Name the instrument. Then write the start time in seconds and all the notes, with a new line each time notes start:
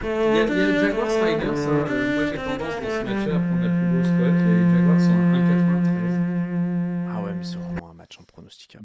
cello
0.02 A3
0.47 D4
0.91 A3
1.44 D3
1.86 D4
2.36 C4
2.59 A#3
2.82 A3
3.05 G3
3.28 F3